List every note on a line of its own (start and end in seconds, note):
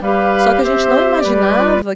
0.00 0.61 G3
0.00 1.55 G4
0.00 0.63 B4
0.00 0.62 F5
0.63 1.23 C4
0.63 1.23 C5
0.63 1.20 E5
1.20 1.82 G3
1.20 1.82 B4
1.20 1.80 D5
1.56 1.82 F4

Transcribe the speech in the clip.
Só que a gente não imaginava